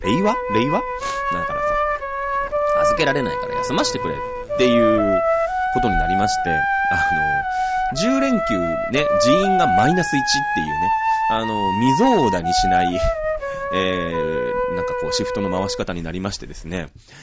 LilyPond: \new Staff \with { instrumentName = "flute" } { \time 4/4 \tempo 4 = 121 b'2 cis''4 d''4 | cis''4 d''4 b'2~ | b'4 d''4 e''4 fis''4~ | fis''4 g''2 fis''4 |
e''2 d''4 fis''4 | gis''4. a''4. ais''4~ | ais''4 fis''4 e''8 dis''8 cis''4~ | cis''8 b'2.~ b'8 | }